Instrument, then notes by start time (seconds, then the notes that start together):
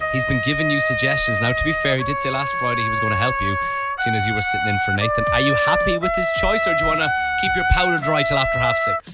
trumpet
0.00 D#5
1.98 C#5
3.97 F#5
5.00 D5
6.01 E5
7.00 F#5
8.01 E5